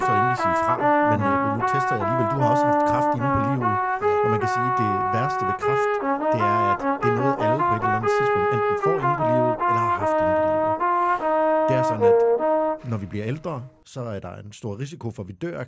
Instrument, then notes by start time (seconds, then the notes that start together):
trombone
0.00 F#4
0.38 E4
0.79 D4
1.19 C#4
1.60 F#4
2.00 E4
2.38 D4
3.18 C#4
3.61 F#4
4.01 G#4
4.40 F#4
5.61 G#4
6.01 C#4
6.19 D#4
6.39 F4
6.79 C#4
7.01 G#4
7.18 C#4
7.39 D#4
7.59 F4
7.81 F#4
8.02 G#4
8.80 G4
9.02 F4
9.18 D#4
9.59 F4
10.00 D#4
10.79 F4
11.19 D#4
11.99 A#3
12.38 D#4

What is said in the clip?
så endelig sige fra. Men mm. øh, nu tester jeg alligevel. Du har også haft kraft inde på livet, Ja. og man kan sige, at det værste ved kraft, det er, at det er noget, alle på et eller andet tidspunkt enten får inde på livet, eller har haft inde på livet. Det er sådan, at når vi bliver ældre, så er der en stor risiko for, at vi dør af